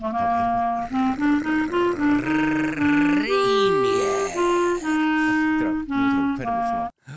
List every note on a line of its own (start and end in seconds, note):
0.00 0.12 A3
0.12 0.89 A#3
0.89 1.15 C4
1.16 1.41 D4
1.41 1.67 D#4
1.69 1.95 F4
1.95 2.21 D4
2.21 2.73 D#4
2.75 3.26 D4
3.26 4.30 G4
4.33 4.80 F4
4.80 5.84 D#4
5.86 6.38 C#4
6.42 6.90 A#3